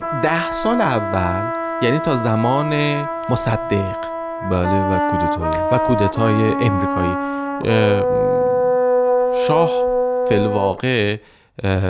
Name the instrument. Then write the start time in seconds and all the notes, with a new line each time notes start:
trombone
0.00 E4
4.62 D4
5.41 D#4
6.14 C#4
7.65 B3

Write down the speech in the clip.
ده سال اول یعنی تا زمان مصدق. بله و کودتای. و کودتای امریکایی. اه، شاه فلواقع